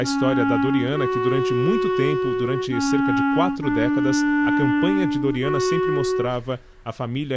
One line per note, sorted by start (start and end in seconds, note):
0.00 0.90 C#4
0.91 2.68 F#4
2.68 3.57 C#4
3.58 5.37 D4
5.40 6.29 F#4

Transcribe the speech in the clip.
história da Doriana, que durante muito tempo, durante cerca de quatro décadas, a campanha de Doriana sempre mostrava a família